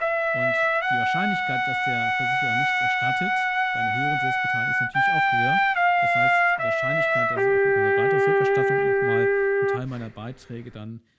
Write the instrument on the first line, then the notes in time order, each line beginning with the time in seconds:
trumpet
0.00 E5
0.81 F#5
4.94 G5
5.75 F5
6.58 E5
7.36 G4